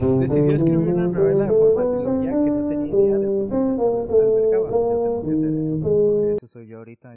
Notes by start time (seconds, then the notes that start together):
0.00 C3
0.29 D3
0.57 E3
0.86 F3
1.16 G3
1.47 A3
1.76 B3
2.04 C4
2.31 D4
2.91 G3
3.50 C4
3.78 A#3
4.09 A3
4.69 A#3
5.23 D#3
5.83 G#3